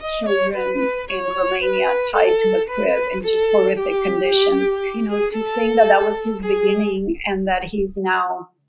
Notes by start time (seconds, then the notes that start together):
0.00 D#5
0.26 C#5
0.53 B4
1.08 C#5
1.60 B4
2.13 A4
2.67 B4
3.23 A4
3.76 G4
5.09 G#4
5.33 A4
6.42 G#4